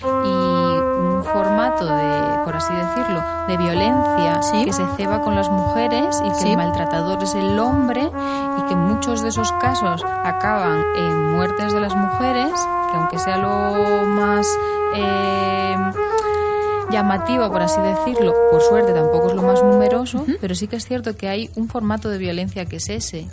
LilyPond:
\new Staff \with { instrumentName = "trombone" } { \time 4/4 \tempo 4 = 96 c'2 dis'4 d'4 | e'2 d'4. cis'8 | d'1~ | d'4 cis'2 f'4 |
fis'4 gis'2 fis'4 | f'4 fis'4 gis'2 | fis'4. gis'16 a'16 gis'4 fis'8 e'8 | dis'4 ais2 b4 | }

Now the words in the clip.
y un formato de, por así decirlo, de violencia que se ceba con las mujeres y que el maltratador es el hombre y que muchos de esos casos acaban en muertes de las mujeres, que aunque sea lo más... Eh, llamativo, por así decirlo, por suerte tampoco es lo más numeroso, pero sí que es cierto que hay un formato de violencia que es ese.